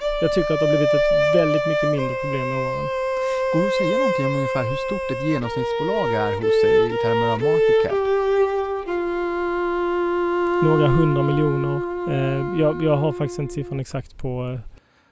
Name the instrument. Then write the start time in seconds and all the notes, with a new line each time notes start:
violin
0.00 D5
1.97 C5
5.42 A#4
6.41 A4
6.89 A#4
7.40 A4
7.89 G4
8.85 F4